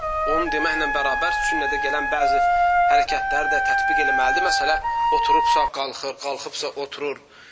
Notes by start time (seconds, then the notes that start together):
0.00 D#5
0.45 G#5
2.17 F5
3.07 G5
4.81 A#5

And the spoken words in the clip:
onu deməklə bərabər sünnədə gələn bəzi hərəkətləri də tətbiq eləməlidir. Məsələ, oturubsa qalxır, qalxıbsa oturur,